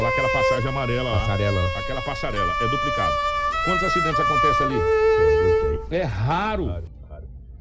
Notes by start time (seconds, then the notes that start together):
0.00 C5
0.58 C#5
2.36 D5
3.52 E5
4.11 D5
4.69 A4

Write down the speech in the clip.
lá, aquela passagem amarela lá. Passarela. Aquela passarela. É duplicado. Quantos acidentes acontecem ali? É, não tem. É raro. Claro, claro.